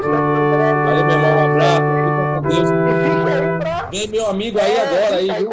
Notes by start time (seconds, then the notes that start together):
0.00 D3 F#4 A4 D5
2.42 E3 E4 G4 B4